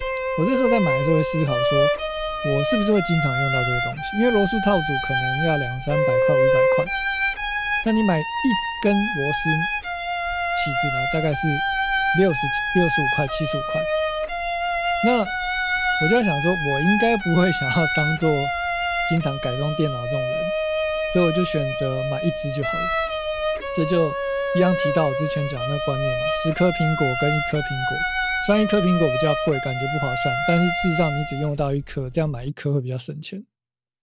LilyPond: \new Staff \with { instrumentName = "violin" } { \time 4/4 \tempo 4 = 61 c''4. d''8 dis''4 f''4 | g''2 c''4 g''8 gis''8 | ais''4 gis''4 f''4. g''8~ | g''8 gis''4 dis''4 f''4 fis''8~ |
fis''8 gis''4 fis''4 f''4 dis''8~ | dis''2. e''8 dis''8 | cis''2 dis''4 f''4 | fis''4 dis''4 f''2 | }